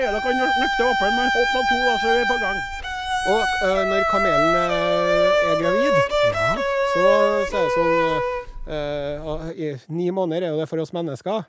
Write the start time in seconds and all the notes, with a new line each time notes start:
0.00 G5
2.83 F#5
3.75 E5
4.68 D5
5.62 C#5
6.09 D5
6.33 E5
6.56 C#5
7.51 B4